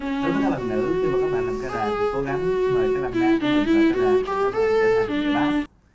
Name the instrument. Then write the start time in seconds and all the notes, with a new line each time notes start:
viola
0.00 C#4
0.57 F#4
1.68 G#4
2.28 F#4
3.13 E4
3.41 D4
3.65 E4
3.94 F#4
4.26 G4
4.53 A4
5.08 D4